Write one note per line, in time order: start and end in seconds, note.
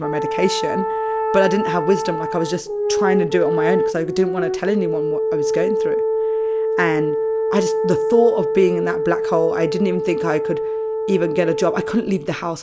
0.01 2.64 A4
2.66 3.29 G#4
3.29 3.95 A4
3.96 4.62 F#4
4.63 12.54 A4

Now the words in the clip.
my medication? But I didn't have wisdom. Like I was just trying to do it on my own because I didn't want to tell anyone what I was going through. And I just, the thought of being in that black hole, I didn't even think I could even get a job. I couldn't leave the house.